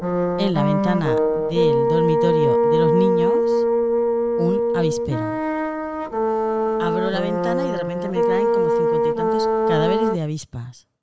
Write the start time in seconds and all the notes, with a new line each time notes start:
0.00 F3
0.53 G3
1.02 D#3
1.53 A#3
5.08 D#4
6.11 A3
7.11 F3
8.13 A#3
9.15 A3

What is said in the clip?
en la ventana del dormitorio de los niños un avispero. Abro la ventana y de repente me caen como cincuenta y tantos cadáveres de avispas.